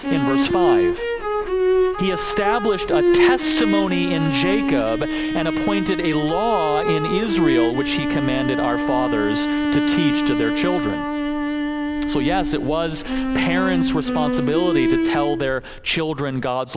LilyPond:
\new Staff \with { instrumentName = "viola" } { \time 4/4 \tempo 4 = 124 cis'4 f'4 ais'8 gis'8 fis'4 | gis'2 f'4 dis'4 | cis'2 dis'2~ | dis'4 gis'2 e'4 |
d'1~ | d'1~ | d'2. c'4~ | c'4 b4 e'2 | }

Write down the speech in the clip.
in verse 5. He established a testimony in Jacob and appointed a law in Israel, which he commanded our fathers to teach to their children. So, yes, it was parents' responsibility to tell their children God's